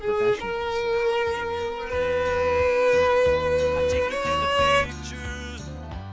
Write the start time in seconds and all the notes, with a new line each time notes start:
0.00 G#4
0.39 A#4
1.89 B4
4.10 C#5